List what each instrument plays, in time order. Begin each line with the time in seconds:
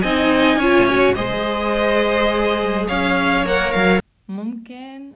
0.00 cello C4, viola D#4, violin D#5 G#5
0.56 cello C#4, viola F4, violin C#5
0.89 viola F#4
1.14 cello G#3, viola G#4, violin C5 D#5
2.87 cello C#4, violin C#5 F5
3.44 cello A#3, viola A#4, violin F#5
3.71 cello F#3, violin F5